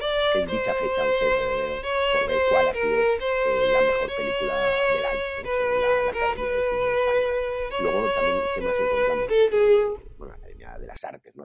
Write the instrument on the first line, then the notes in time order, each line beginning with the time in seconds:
violin
0.00 D5
0.48 C5
1.83 C#5
2.27 C5
2.73 A#4
3.20 C5
4.08 C#5
5.44 B4
6.13 A#4
6.36 B4
7.70 C#5
8.60 B4
9.28 A4
9.51 G#4